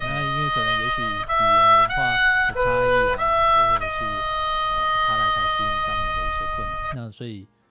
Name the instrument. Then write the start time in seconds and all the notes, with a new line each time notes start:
oboe
0.00 D#5
1.27 E5
1.88 F#5
2.55 B4
3.17 E5
3.80 D#5